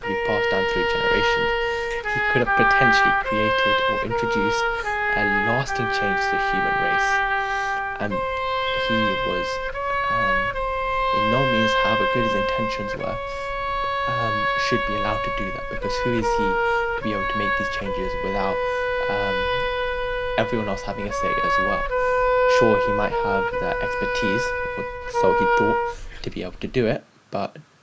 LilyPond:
\new Staff \with { instrumentName = "oboe" } { \time 4/4 \tempo 4 = 74 ais'2~ ais'8 gis'8 g'4 | c''4 ais'4 gis'4 g'4~ | g'2 c''2 | cis''4 c''2. |
cis''2.~ cis''8 b'8 | ais'4 cis''4 b'2~ | b'2 cis''4 b'4~ | b'8 ais'8 b'2 ais'4 | }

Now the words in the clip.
could be passed down through generations. He could have potentially created or introduced a lasting change to the human race. And he was, um, in no means, however good his intentions were, um, should be allowed to do that because who is he to be able to make these changes without um, everyone else having a say as well? Sure, he might have the expertise, or so he thought, to be able to do it, but